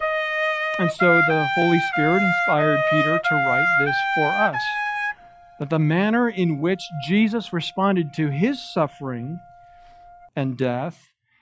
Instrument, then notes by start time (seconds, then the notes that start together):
trumpet
0.00 D#5
0.98 F5
1.29 G5
1.92 F5
2.57 D#5
3.23 F5
3.85 G5
4.52 G#5
5.15 F5